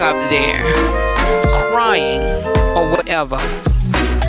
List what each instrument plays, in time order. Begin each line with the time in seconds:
0.00 tuba C4, trombone D#4, horn G4, trumpet C5
0.30 horn A4
0.60 tuba A#3, trombone F4, horn A#4, trumpet D5
0.88 horn C5, trumpet D#5
1.21 tuba A3, horn D5, trumpet F5
1.77 trombone A#3, trumpet G5
1.84 tuba G3, horn D#5
2.41 tuba A3, trombone C4, trumpet A5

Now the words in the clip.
up there crying or whatever,